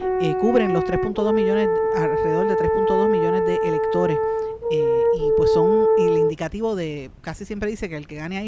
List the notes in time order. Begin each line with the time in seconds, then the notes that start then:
0.00 F#4
1.15 A4
4.62 A#4
5.18 A4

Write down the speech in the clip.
eh, cubren los 3.2 millones, alrededor de 3.2 millones de electores eh, y pues son el indicativo de, casi siempre dice que el que gane ahí